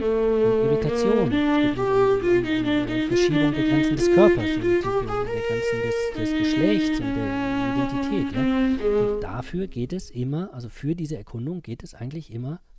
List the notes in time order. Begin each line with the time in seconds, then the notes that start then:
0.00 A3
0.88 A#3
1.31 D4
1.77 G4
2.22 F4
2.43 D#4
2.64 D4
2.88 D#4
3.10 F4
3.31 D4
3.52 D#4
3.99 F4
4.38 D#4
4.62 F4
4.83 G4
5.08 G#4
5.27 A#4
6.15 D#4
7.01 C#4
8.33 C4
8.80 G#3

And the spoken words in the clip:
um Irritation, es geht um, um, um, um äh, Verschiebung der Grenzen des Körpers und äh, der Grenzen des, des Geschlechts und der Identität, ja. Und dafür geht es immer, also für diese Erkundung geht es eigentlich immer